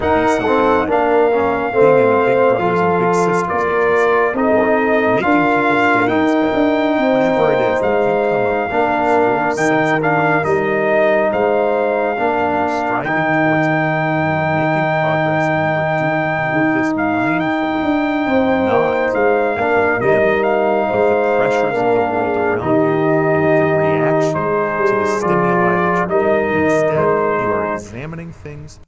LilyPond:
<<
  \new Staff \with { instrumentName = "trumpet" } { \time 4/4 \tempo 4 = 69 fis''4 f''2. | d''4 dis''4 f''4 g''4~ | g''4 f''2 g''8 f''8 | dis''4 f''2 g''4~ |
g''2.~ g''8 f''8 | g''2 f''4 dis''8 f''8~ | f''2 dis''2 | c''4 d''4 dis''4 c''4 | }
  \new Staff \with { instrumentName = "horn" } { \time 4/4 ais'8 a'8 ais'4 c''4 a'4 | ais'4 a'4 ais'2 | c''2 ais'2~ | ais'4 c''4 ais'2~ |
ais'1~ | ais'4 c''4. ais'4. | c''4 ais'8 gis'8 g'2 | gis'2 ais'4. gis'8 | }
  \new Staff \with { instrumentName = "trombone" } { \time 4/4 dis'8 c'8 d'8 cis'8 c'4 f'4~ | f'4 dis'4 f'4 dis'4~ | dis'2 d'4 dis'8 d'8 | dis'2 d'4 dis'4~ |
dis'1~ | dis'2~ dis'8 d'8 dis'4~ | dis'4 d'4 dis'2~ | dis'4 f'4 dis'2 | }
  \new Staff \with { instrumentName = "tuba" } { \time 4/4 dis'4 ais4 a4 f4 | ais4 c'4 d'4 dis'8 d'8 | c'8 ais8 gis4 ais4 dis4 | g4 gis4 ais4 dis4~ |
dis2. dis'4~ | dis'8 d'8 c'8 ais8 gis8 ais8 g4 | gis4 ais4 dis2 | gis8 g8 f4 g8 dis8 gis4 | }
>>